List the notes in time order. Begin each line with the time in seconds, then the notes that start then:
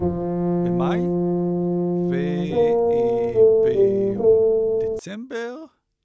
0.00 F3
2.51 A#3
3.33 A3
3.73 G3
4.18 A3